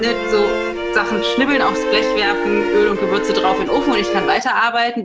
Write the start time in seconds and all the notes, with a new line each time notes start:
0.00 A3 F4 C5 F5
0.73 A#3 A#4 D5
1.47 C4 D#4 A4 C5
2.19 D4 F4 A#4
2.92 C4 D#4 A4 C5
3.65 A#3 F4 A#4 D5
4.07 G#4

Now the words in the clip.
nicht so Sachen schnibbeln, aufs Blech werfen, Öl und Gewürze drauf in den Ofen und ich kann weiterarbeiten,